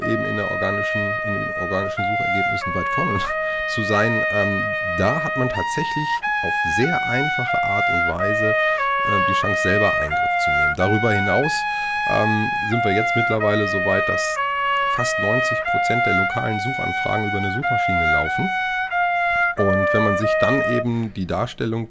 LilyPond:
\new Staff \with { instrumentName = "trumpet" } { \time 4/4 \tempo 4 = 92 dis''2. f''4 | cis''4 dis''2.~ | dis''8 ais''4 gis''4 fis''4 f''8~ | f''8 dis''4 cis''4 dis''4 f''8~ |
f''8 fis''4 gis''2 f''8~ | f''8 dis''4. cis''4 dis''4 | f''4 fis''2 f''4 | fis''4 f''4 d''4 dis''4 | }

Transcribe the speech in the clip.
eben in, der organischen, in den organischen Suchergebnissen weit vorne zu sein, ähm, da hat man tatsächlich auf sehr einfache Art und Weise äh, die Chance, selber Eingriff zu nehmen. Darüber hinaus ähm, sind wir jetzt mittlerweile so weit, dass fast 90 Prozent der lokalen Suchanfragen über eine Suchmaschine laufen. Und wenn man sich dann eben die Darstellung